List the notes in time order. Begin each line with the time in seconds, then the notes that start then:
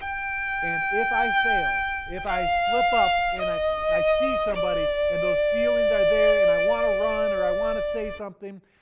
0.00 G5
2.28 F5
3.39 D#5
4.54 D5